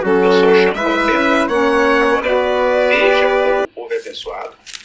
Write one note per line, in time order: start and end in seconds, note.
0.00 0.73 F#3
0.00 0.73 C#4
0.00 0.75 F#4
0.00 0.74 A4
0.73 1.10 G#3
0.73 1.50 E4
0.73 1.47 B4
0.73 1.47 E5
1.12 1.48 C#4
1.47 2.20 A#3
1.47 2.23 C#4
1.47 2.21 C#5
1.47 2.21 F#5
2.20 3.65 B3
2.20 2.96 F#4
2.20 3.65 B4
2.20 3.65 D5
2.96 3.65 G4